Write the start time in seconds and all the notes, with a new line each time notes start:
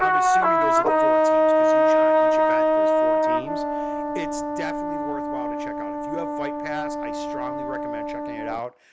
0.00 F#4
0.43 E4
0.86 D#4
3.43 D4